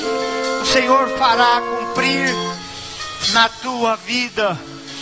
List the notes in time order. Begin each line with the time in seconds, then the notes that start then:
0.00 A3 C4 C5 F5
0.67 D#5
1.29 A#3 F4 C#5
1.63 A#4
1.93 F3 C5
2.26 A4